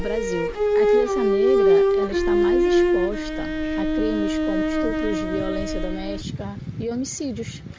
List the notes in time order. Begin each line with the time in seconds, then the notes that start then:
0.00 A#4
0.54 G#4
1.06 G4
2.11 F4
3.11 D#4